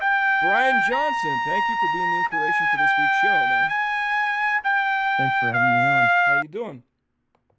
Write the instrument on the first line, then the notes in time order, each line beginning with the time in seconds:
trumpet
0.00 G5
0.91 A#5
2.31 G#5
2.77 G5
3.68 G#5
4.63 G5
5.53 F5